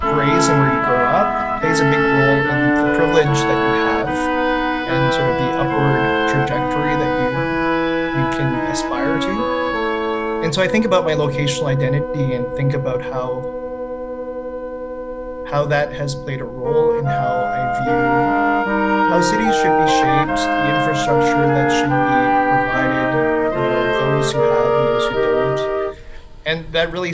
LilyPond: <<
  \new Staff \with { instrumentName = "flute" } { \time 4/4 \tempo 4 = 74 a'4 e''2 fis''4~ | fis''2 g''8 fis''4.~ | fis''4 gis''2. | fis''1~ |
fis''1~ | fis''4 f''2 ais''4 | g''4 f''2 g''4 | dis''2 d''4 dis''4 | }
  \new Staff \with { instrumentName = "oboe" } { \time 4/4 e'2 a'4. b'8 | cis''4 b'2 c''4 | b'2. cis''4~ | cis''4 b'2.~ |
b'1~ | b'2 ais'2~ | ais'8 c''16 d''16 c''4 ais'8 gis'8 g'4~ | g'4 c''4 ais'2 | }
  \new Staff \with { instrumentName = "clarinet" } { \time 4/4 cis'4 b4 cis'4 d'4 | e'4 dis'4 e'2 | dis'4 e'2.~ | e'4 dis'2.~ |
dis'1~ | dis'2 d'4 dis'4~ | dis'2 d'2 | dis'4 f'8 g'8 gis'4 g'4 | }
  \new Staff \with { instrumentName = "bassoon" } { \time 4/4 a4 gis4 a4 d4 | a4 b4 e4 a4 | b4 e4 e'8 dis'8 cis'8 b8 | a4 b2.~ |
b1~ | b8 ais8 gis4 ais8 gis8 g8 f8 | dis4 gis4 ais4 b4 | c'8 ais8 a4 ais4 dis4 | }
>>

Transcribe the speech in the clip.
raised and where you grow up plays a big role in the privilege that you have and sort of the upward trajectory that you you can aspire to and so i think about my locational identity and think about how how that has played a role in how I view how cities should be shaped, the infrastructure that should be provided, you know, those who have and those who don't. And that really